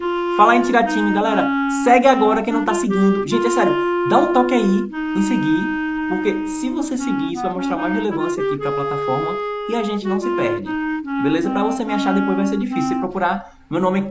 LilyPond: \new Staff \with { instrumentName = "clarinet" } { \time 4/4 \tempo 4 = 147 f'2 dis'4 cis'4~ | cis'4 c'4 d'8 f'8 g'4 | f'1 | dis'1~ |
dis'4 cis'4 b8 cis'8 dis'8. e'16 | f'8 g'8 gis'2.~ | gis'8 fis'8 f'4 dis'4 cis'4 | c'4 cis'2 c'4 | }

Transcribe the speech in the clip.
Falar em tirar time, galera. Segue agora quem não tá seguindo. Gente, é sério. Dá um toque aí em seguir. Porque se você seguir, isso vai mostrar mais relevância aqui para a plataforma e a gente não se perde. Beleza? Para você me achar depois vai ser difícil. Você procurar, meu nome é